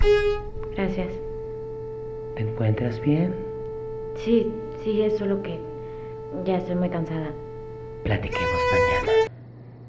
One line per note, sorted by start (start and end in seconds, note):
0.02 0.48 G#4
0.48 8.32 A4
8.32 9.03 B4
9.05 9.27 A4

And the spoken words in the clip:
Gracias. ¿Te encuentras bien? Sí, sí, es solo que ya estoy muy cansada. Platiquemos mañana.